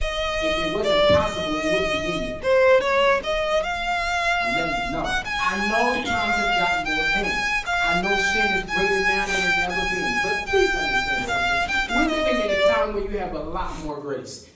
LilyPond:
\new Staff \with { instrumentName = "violin" } { \time 4/4 \tempo 4 = 149 dis''2 d''4 dis''4~ | dis''2 c''4 cis''4 | dis''4 f''2.~ | f''8 fis''8 gis''2 f''4~ |
f''4 g''4 gis''4 f''4 | g''4. gis''4. g''4 | gis''2 g''2 | f''4 g''8 f''8 dis''4 d''4 | }